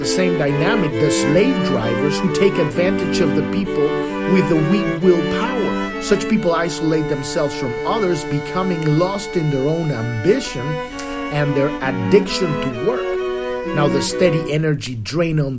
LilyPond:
<<
  \new Staff \with { instrumentName = "violin" } { \time 4/4 \tempo 4 = 132 a'4 b'4 c''4 d''4 | c''8 b'8 a'8 b'8 g'2 | a'4 b'4 cis''4 d''4 | e''2 fis''2~ |
fis''1~ | fis''1~ | fis''2. e''4 | dis''8 cis''8 dis''4 cis''4 b'4 | }
  \new Staff \with { instrumentName = "violin" } { \time 4/4 e'8 fis'8 gis'4 a'2 | g'4 fis'4 d'2 | fis'4 g'2 a'4 | b'4 a'2.~ |
a'1~ | a'2. b'4 | cis''4 b'4 ais'4 b'4 | fis'4. b'4 ais'8 fis'4 | }
  \new Staff \with { instrumentName = "viola" } { \time 4/4 c'4 d'4 e'4 d'4~ | d'4. c'8 b2 | d'2 e'4 d'4~ | d'4 cis'4 d'2~ |
d'1~ | d'1 | cis'4 d'4 cis'4 b4 | fis'2 e'4 dis'4 | }
  \new Staff \with { instrumentName = "cello" } { \time 4/4 a2~ a8 g8 fis4 | g4 d4 g,2 | d4 g4 fis8 e8 fis4 | g4 a4 d2~ |
d1~ | d2 d'4 b4 | ais4 b4 fis4 gis4 | ais4 b4 fis4 b,4 | }
>>